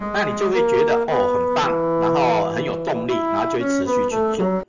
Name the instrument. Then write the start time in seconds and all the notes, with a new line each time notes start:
bassoon
0.00 G#3
0.53 A#3
1.09 B3
1.61 E3
3.07 E4
3.58 C#4
3.85 B3
4.10 A3
4.38 F#3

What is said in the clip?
那你就会觉得哦很棒，然后很有动力，然后就会持续去做。